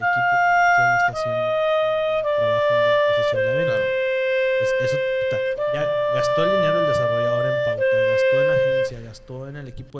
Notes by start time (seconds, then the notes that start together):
0.00 F5
1.12 D#5
2.23 D5
3.34 C5
5.57 D5
7.77 C5